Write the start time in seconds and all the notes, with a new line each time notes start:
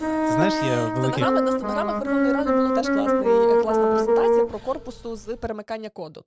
0.00 D#4
1.19 C4
1.61 G#3
2.02 C#4
2.44 C4
2.82 C#4
3.05 C4
3.23 A#3
3.67 A3
4.05 A#3